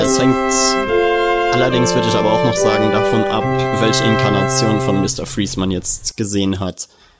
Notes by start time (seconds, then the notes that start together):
0.00 C4 G4 C5 E5
0.86 A3 F4 F5
1.69 F3 A4 D5
2.55 G3 G4 B4
3.39 C3 C5 E5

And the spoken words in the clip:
Das hängt allerdings würde ich aber auch noch sagen davon ab, welche Inkarnation von Mr. Freeze man jetzt gesehen hat.